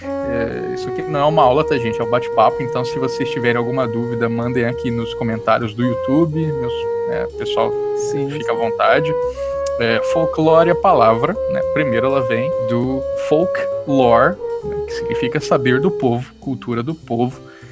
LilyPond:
\new Staff \with { instrumentName = "horn" } { \time 4/4 \tempo 4 = 119 cis'4 fis'4. gis'8 ais'4~ | ais'1~ | ais'2.~ ais'8 c''8~ | c''8 ais'2 gis'4.~ |
gis'8 ais'4 b'4 cis''4 c''8~ | c''8 ais'4 gis'8 ais'8 c''4.~ | c''4. cis''2 c''8~ | c''8 ais'8 gis'8 ais'4 gis'4. | }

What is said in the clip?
É, isso aqui não é uma aula, tá, gente? É um bate-papo. Então, se vocês tiverem alguma dúvida, mandem aqui nos comentários do YouTube. Meus, é, pessoal, sim, fica sim. à vontade. É, folclore é a palavra, né? Primeiro ela vem do folklore, né, que significa saber do povo, cultura do povo.